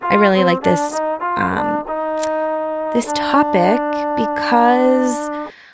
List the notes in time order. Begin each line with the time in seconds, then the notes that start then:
0.01 F4
0.34 C4
0.61 D4
0.91 D#4
1.20 F4
1.54 D4
1.87 D#4
3.05 D4